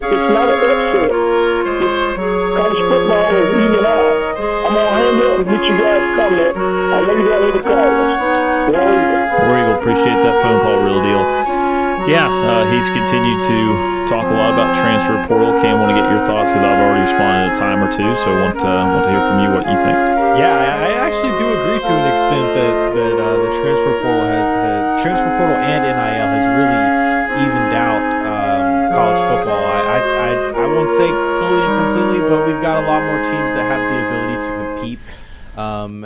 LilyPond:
<<
  \new Staff \with { instrumentName = "flute" } { \time 4/4 \tempo 4 = 55 f''4 cis''2 dis''4~ | dis''4 cis''2 fis''4 | f''4 fis''4 gis''4 ais''4~ | ais''4 gis''4 fis''4 f''8 fis''8 |
gis''4 fis''4 f''4 dis''4 | f''8 dis''8 cis''4 fis''2 | f''4 gis''4 f''4 dis''4 | cis''2 c''2 | }
  \new Staff \with { instrumentName = "oboe" } { \time 4/4 cis''4 ais'8 c''8 cis''2 | c''4 gis'4 ais'8 b'8 cis''4 | gis'4 ais'4 b'8 cis''4.~ | cis''4 c''4 ais'4 gis'4~ |
gis'8 c''8 ais'4 gis'8 ais'8 c''4~ | c''4 ais'2 gis'4~ | gis'2~ gis'8 cis''8 c''4 | ais'2 gis'2 | }
  \new Staff \with { instrumentName = "clarinet" } { \time 4/4 gis'4 f'4 gis'4 ais'4 | gis'8 fis'8 f'4 fis'4 cis'8 dis'8 | f'8 gis'8 cis'8 fis'4 f'8 fis'4~ | fis'8 f'8 c'4 cis'8 dis'8 f'4 |
dis'8 gis'8 cis'8 dis'8 f'8 g'8 gis'8 fis'8 | f'2 dis'2 | cis'4 dis'4 cis'8 gis'4 fis'8 | f'4 dis'2. | }
  \new Staff \with { instrumentName = "bassoon" } { \time 4/4 cis'8 c'8 ais8 gis8 fis8 f8 fis8 dis8 | gis4 cis4 fis8 gis8 ais8 b8 | cis'8 b8 ais4 gis8 cis'8 fis4~ | fis4 f4 ais8 c'8 cis'4 |
c'8 gis8 ais8 c'8 cis'4 gis4 | a4 ais4 dis'4 c'4 | cis'4 c'4 cis'8 f8 gis4 | ais8 gis8 g8 dis8 gis2 | }
>>